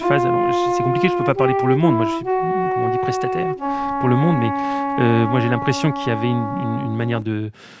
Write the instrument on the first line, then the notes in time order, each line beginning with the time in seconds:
saxophone
0.00 F4
1.34 G4
1.78 E4
2.22 F#4
3.55 C#4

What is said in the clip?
phase. C'est compliqué, je ne peux pas parler pour le monde. Moi, je suis, comme on dit, prestataire pour le monde, mais moi, j'ai l'impression qu'il y avait une manière de,